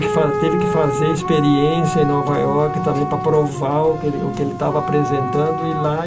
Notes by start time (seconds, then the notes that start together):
0.00 G#4
1.19 F#4
3.52 F4
4.70 F#4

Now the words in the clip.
que teve que fazer experiência em Nova York também para provar o que ele estava apresentando e lá